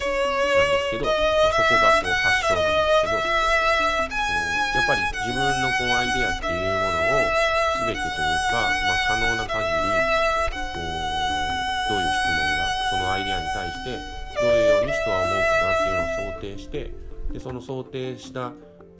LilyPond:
\new Staff \with { instrumentName = "violin" } { \time 4/4 \tempo 4 = 117 cis''2 dis''4 e''4 | fis''8. e''16 dis''4 e''2 | gis''2 fis''2~ | fis''8 e''2. fis''8~ |
fis''2~ fis''8 e''4.~ | e''8 fis''2.~ fis''8~ | fis''1 | d''4 e''2. | }